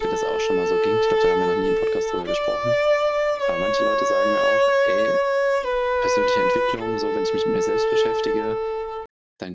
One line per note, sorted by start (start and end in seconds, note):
0.00 2.24 A4
2.26 3.39 D5
3.39 5.63 C#5
5.63 6.77 B4
6.79 9.06 A4